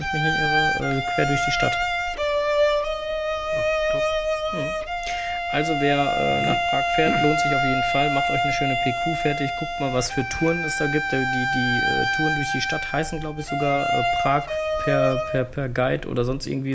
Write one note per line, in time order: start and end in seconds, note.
0.00 0.81 G5
0.81 2.16 F5
2.17 2.83 D5
2.83 4.86 D#5
4.86 10.08 F5
10.08 13.46 G5
13.47 14.47 F5
14.47 15.48 D#5